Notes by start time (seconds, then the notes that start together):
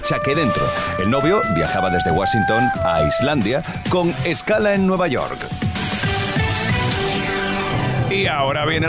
0.01 D5
1.11 E5
1.64 F#5
2.21 G5
2.74 E5
3.28 F#5